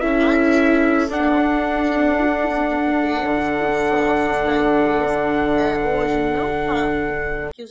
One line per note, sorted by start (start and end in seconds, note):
0.00 1.08 C#4
0.00 1.08 E4
0.00 7.51 A4
0.00 1.07 E5
1.08 3.23 D4
1.08 7.52 D4
1.08 7.52 F#5
3.23 7.52 D3